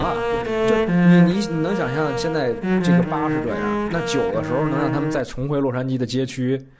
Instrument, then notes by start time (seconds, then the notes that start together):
cello
0.02 A#3
0.45 A3
0.87 F3
1.32 A#3
2.62 F#3
2.81 F3
3.04 D#3
3.48 G#3
3.92 A#3
4.33 D#3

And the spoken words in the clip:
啊对对对就是你你你能想象现在这个八是这样，那九的时候能让他们再重回洛杉矶的街区